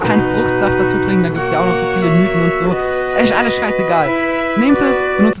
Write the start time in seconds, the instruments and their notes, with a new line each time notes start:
0.00 double bass B2, clarinet D#4, viola F#4, trumpet B4
1.32 double bass A#3, clarinet F#4, viola C#5, trumpet F#5
2.01 trumpet E5
2.67 double bass B3, viola B4, trumpet D#5
4.02 double bass E4, clarinet E4, trumpet E5
4.67 double bass B3, clarinet F#4, trumpet D5